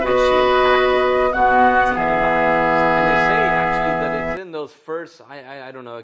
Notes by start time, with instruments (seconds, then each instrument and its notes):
0.00 bassoon B3, clarinet F#4, oboe B4, flute D#5
1.31 bassoon B2, clarinet B3, oboe F#4, flute F#5
1.95 bassoon E3, oboe G#4, flute E5